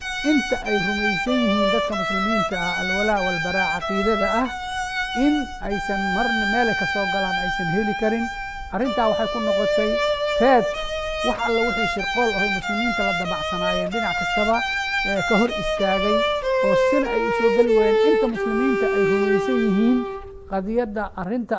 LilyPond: \new Staff \with { instrumentName = "violin" } { \time 4/4 \tempo 4 = 95 fis''4 g''4 d''4 e''4 | fis''4 g''4 e''4 fis''4~ | fis''4 g''2.~ | g''2 d''2~ |
d''4 dis''4 f''4 g''4 | f''4 dis''4 f''4 g''4 | f''8 dis''8 d''4 c''4 ais'4 | a'4 g'2. | }